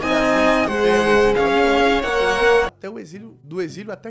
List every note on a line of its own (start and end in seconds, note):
0.00 0.67 C4
0.00 0.67 D#4
0.00 0.67 D#5
0.00 0.67 G#5
0.67 1.34 G#3
0.67 2.02 G#4
0.67 1.35 C5
0.67 1.34 F#5
1.35 2.03 C#4
1.35 2.69 C#5
1.35 2.02 F5
2.02 2.69 A#3
2.02 2.69 A#4
2.02 2.69 F#5